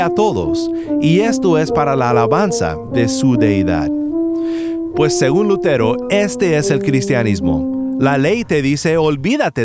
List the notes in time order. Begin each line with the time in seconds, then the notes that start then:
0.00 F4
0.43 E4
0.86 D4
1.23 C4
1.67 A#3
2.08 A3
2.47 A#3
2.90 C4
3.33 D4
4.10 E4
4.94 F4
5.79 B3
6.59 G3
7.39 C4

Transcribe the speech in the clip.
a todos, y esto es para la alabanza de su deidad. Pues según Lutero, este es el cristianismo. La ley te dice, olvídate